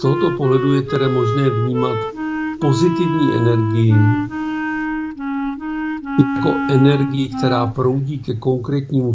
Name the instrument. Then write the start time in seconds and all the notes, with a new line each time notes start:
clarinet
0.00 F4
0.39 F#4
0.85 G#4
1.71 A4
2.12 D#4
2.58 E4
3.86 D4
4.27 D#4
5.15 C#4
5.56 D#4
6.01 C#4
7.28 C4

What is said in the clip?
tohoto pohledu je tedy možné vnímat pozitivní energii jako energii, která proudí ke konkrétnímu